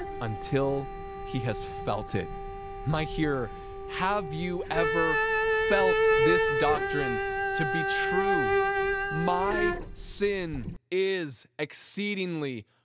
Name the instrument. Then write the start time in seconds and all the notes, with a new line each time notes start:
cello
0.00 G4
4.74 A4
6.75 G4
9.51 F4